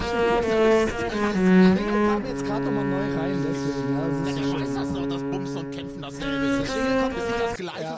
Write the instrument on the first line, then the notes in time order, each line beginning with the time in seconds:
cello
0.00 A#3
0.42 A3
0.90 A#3
1.12 G#3
1.33 F#3
1.77 G#3
2.22 C#3
6.20 C#4
6.67 C4
7.11 A#3